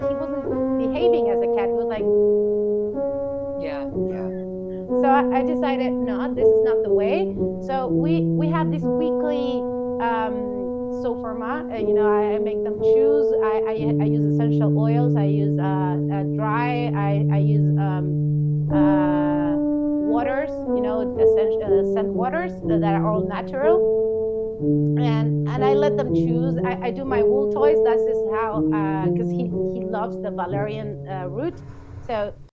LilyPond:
\new Staff \with { instrumentName = "tuba" } { \time 4/4 \tempo 4 = 61 cis'8 c'8 ais4 gis4 cis'4 | fis4 b4. a8 g8 fis8 | e4 b2. | gis4 a4 d2~ |
d2. d'4~ | d'8 cis'8 b8 a8 g8 fis8 e8 fis8 | a4 d4 gis8 e8 fis8 gis8 | a4 dis8 f8 fis4 cis4 | }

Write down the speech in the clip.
he wasn't behaving as a cat. He was like, yeah, yeah. So I, I decided, no, this is not the way. So we we have this weekly um Zopharma uh, you know I, I, make them choose I, I, I use essential oils i use uh, uh dry i i use um uh waters, you know, essential, uh, scent waters uh, that are all natural. And and I let them choose. I, I do my wool toys. That is how because he he loves the valerian uh, root. So